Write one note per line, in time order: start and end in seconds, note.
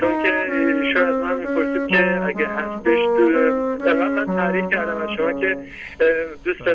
0.00 0.46 D#4
0.46 0.93 C#4
0.94 1.41 C4
1.42 1.89 C#4
1.89 2.33 F#3
2.33 2.80 G#3
2.84 3.31 A#3
3.32 3.78 C4
3.78 4.25 C#4
4.26 4.72 F#3
4.72 5.17 G#3
5.17 5.64 C#3